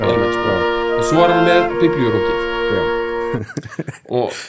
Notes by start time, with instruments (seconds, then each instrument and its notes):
0.00 bassoon A#2, clarinet F4, oboe A#4, flute D5
0.57 bassoon A#3
0.88 flute D#5
1.11 bassoon A3, oboe C5, flute F5
1.68 bassoon A#3, oboe A#4, flute C#5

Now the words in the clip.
Já, element sko. já. en svo er hann með biblíurungið. Og